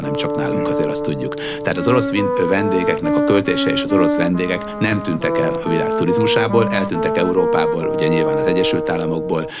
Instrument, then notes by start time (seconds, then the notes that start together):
bassoon
0.01 D3
1.72 C#4
2.14 B3
2.55 A3
3.02 D4
3.43 C#4
3.87 D4
4.32 G#3
5.19 E3
5.62 A3
6.05 A#3
6.47 G3
6.92 A3
7.33 A#3
7.78 D#3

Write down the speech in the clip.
nem csak nálunk, hmm. azért azt tudjuk. Tehát az orosz vendégeknek a költése és az orosz vendégek nem tűntek el a világ turizmusából, eltűntek Európából, ugye nyilván az Egyesült Államokból,